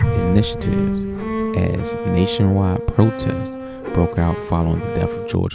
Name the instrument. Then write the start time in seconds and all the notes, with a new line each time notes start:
double bass
0.01 A#3
0.60 G3
1.20 A3
1.78 A#3
2.95 C4
3.87 A#3
4.17 G#3
4.77 A#3